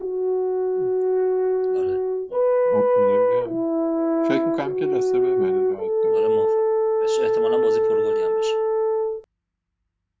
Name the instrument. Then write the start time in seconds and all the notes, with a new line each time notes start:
horn
0.00 F#4
2.31 B4
3.46 E4
4.62 F#4
5.78 A4